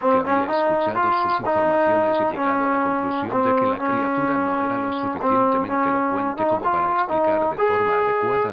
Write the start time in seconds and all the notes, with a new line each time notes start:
0.01 C4
0.24 C#4
0.47 D#4
0.94 F4
1.45 D#4
2.35 C#4
3.31 C4
3.78 C#4
5.21 C4
5.67 C#4
6.36 D#4
6.64 F4
7.08 D#4
7.57 G#4